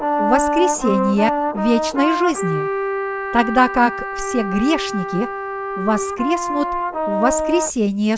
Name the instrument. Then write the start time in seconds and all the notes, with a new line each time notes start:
trombone
0.00 D4
0.80 C4
1.16 D4
1.55 D#4
1.95 F4
2.34 G4
6.17 F4
6.93 D#4